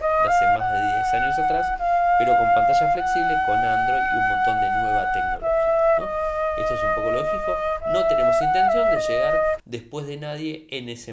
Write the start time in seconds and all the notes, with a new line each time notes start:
0.00 D#5
0.27 F5
0.58 F#5
1.78 F5
2.97 F#5
5.41 E5
5.99 D#5
7.81 E5
8.41 F#5
8.68 E5
8.95 D#5